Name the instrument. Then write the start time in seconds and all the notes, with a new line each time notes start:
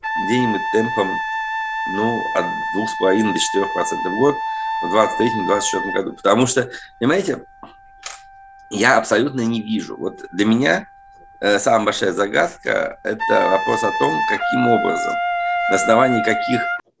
trumpet
0.03 A5
6.01 G5
13.19 A5
14.39 F5